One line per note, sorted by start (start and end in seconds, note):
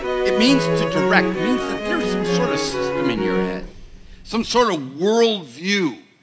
0.00 0.46 B3
0.00 0.45 F#4
0.00 0.90 B4
0.00 0.46 D#5
0.46 0.91 E3
0.46 0.91 G#4
0.46 1.34 C#5
0.92 1.34 F#3
0.92 1.14 F#4
0.92 1.14 A#4
1.14 1.35 E4
1.14 1.34 G#4
1.34 1.56 B3
1.34 1.58 D#4
1.34 1.79 F#4
1.34 2.24 D#5
1.57 1.79 A#3
1.57 1.81 C#4
1.79 2.01 G#3
1.79 2.27 B3
1.79 2.72 G#4
2.03 2.24 F#3
2.24 2.45 F3
2.24 3.62 C#4
2.24 2.70 C#5
2.45 2.67 D#3
2.69 3.14 C#3
2.69 2.94 F#4
2.69 3.15 B4
2.94 3.16 F4
3.15 3.61 F#3
3.15 3.61 F#4
3.15 3.60 A#4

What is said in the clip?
it means to direct, it means that there's some sort of system in your head, some sort of worldview,